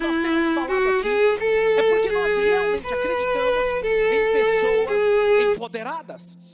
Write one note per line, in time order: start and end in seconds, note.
0.00 0.68 E4
0.68 1.02 F#4
1.02 1.37 G#4
1.40 2.09 A4
2.09 2.78 G#4
2.83 3.82 B4
3.82 4.87 A4
4.87 5.57 G#4